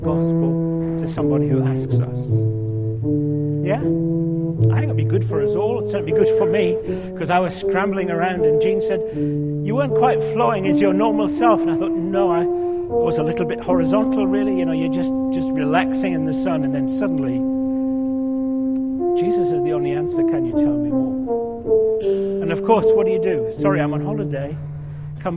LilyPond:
\new Staff \with { instrumentName = "tuba" } { \time 4/4 \tempo 4 = 79 e4. d8 c8 b,8 a,4 | d4 e4 a,4 gis4 | a4 fis4 g4 a4 | d4 a4 d'4 e'4 |
f'4 ais4 c'2~ | c'1~ | c'4 f'4. e'8 d'8 c'8 | ais8 a8 g4 a4 d4 | }